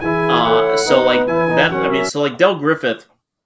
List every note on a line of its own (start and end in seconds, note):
0.00 0.43 E3
0.00 0.85 E4
0.00 0.42 G#4
0.00 0.42 G#5
0.44 0.87 A3
0.44 0.85 C#5
0.44 1.26 F#5
0.85 1.27 B3
0.85 1.27 D#4
0.85 1.69 B4
1.26 1.69 E3
1.26 1.48 E4
1.26 1.68 G#5
1.49 1.69 D#4
1.69 2.09 F#3
1.69 2.09 C#4
1.69 2.09 A#4
1.69 1.90 F#5
1.90 2.09 E5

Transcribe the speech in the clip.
Uh, so like that, I mean, so like Del Griffith,